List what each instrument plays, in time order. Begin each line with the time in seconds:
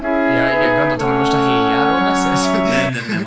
0.00 bassoon C#4, clarinet E4, oboe G#4, flute E5
0.50 bassoon B3, clarinet D#4
0.96 bassoon A3, clarinet C#4, oboe C#5, flute F#5
1.97 bassoon F#3
2.42 flute E5